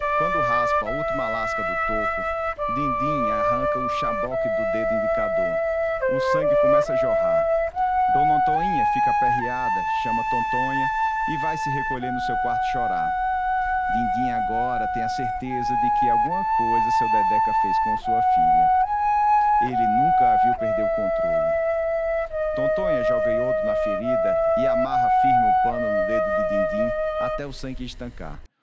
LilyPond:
\new Staff \with { instrumentName = "flute" } { \time 4/4 \tempo 4 = 70 d''4 e''2 d''4~ | d''4 e''2 c''8 d''8 | e''4 fis''4 gis''4 a''4~ | a''2 fis''2~ |
fis''2 gis''4 a''4~ | a''4 fis''4 gis''4 fis''4 | e''2 dis''2 | e''4 fis''4 dis''2 | }